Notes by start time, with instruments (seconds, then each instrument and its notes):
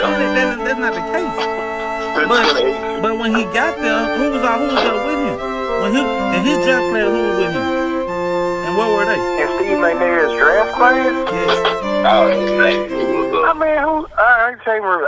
0.00 bassoon G3, viola D4, saxophone B4, violin G5
0.54 bassoon A3, viola C#4, saxophone A4, violin E5
3.24 viola A4, saxophone C#5
3.52 violin F5
3.75 bassoon D4, saxophone D5, violin G5
4.29 bassoon C4, violin F5
4.84 bassoon B3, viola G4
5.37 bassoon C4, saxophone C5, violin E5
5.67 bassoon A#3
5.92 bassoon A3, viola C4, violin F5
6.17 bassoon G3
6.44 bassoon F3, viola F4, violin A5
7.00 bassoon A#3, saxophone D5, violin G5
7.50 bassoon C4, viola E4, saxophone C5
8.04 bassoon F3, viola F4, violin A5
9.16 bassoon F4
9.37 bassoon E4
9.67 bassoon D4, saxophone D5
9.91 bassoon C4
10.18 bassoon A#3, violin G5
10.74 bassoon C4, viola E4, saxophone C5
11.26 bassoon F3, viola A4, violin F5
11.55 violin E5
11.80 bassoon G3, viola D4, violin D5
12.09 viola E4, violin C5
12.33 viola F4, saxophone B4, violin D5
12.86 bassoon C3, viola E4, saxophone G4, violin C5